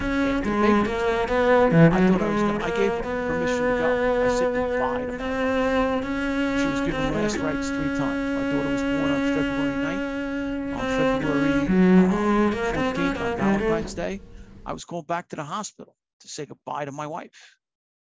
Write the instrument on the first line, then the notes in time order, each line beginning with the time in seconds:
cello
0.00 C#4
0.44 G#3
0.85 A#3
1.28 B3
1.71 E3
1.91 F#3
2.18 G#3
2.60 A#3
3.03 B3
5.19 C4
6.02 C#4
6.91 C4
7.12 G#3
7.36 C#4
10.78 C4
11.23 C#4
11.67 F#3
12.10 G#3
12.53 A#3
12.75 C4
12.95 C#4
13.15 A#3
13.40 G3
13.59 A3